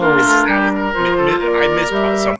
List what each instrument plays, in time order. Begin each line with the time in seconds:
0.00 bassoon A#3, clarinet D4, oboe F4, flute A#4
0.23 bassoon A3
0.46 bassoon G3, oboe G4
0.75 oboe A#4
0.93 bassoon F3, clarinet F4, flute C5
1.17 oboe A4
1.39 bassoon A#3, oboe A#4, flute D5
1.88 bassoon G3, clarinet G4, flute E5